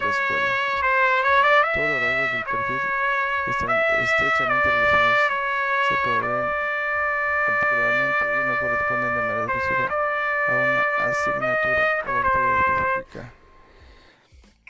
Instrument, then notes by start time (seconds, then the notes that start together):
trumpet
0.00 C#5
0.82 C5
1.23 C#5
1.43 D5
1.63 E5
2.45 C#5
3.67 E5
4.48 D5
5.29 C#5
6.22 D5
9.48 C5
9.89 D5
11.40 D#5
12.06 C#5
12.23 C5